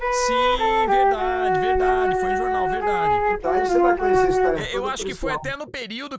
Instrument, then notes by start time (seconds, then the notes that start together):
flute
0.00 B4
0.59 A4
0.87 G4
1.16 F#4
2.80 G#4
3.42 F#4
3.68 F4
3.97 F#4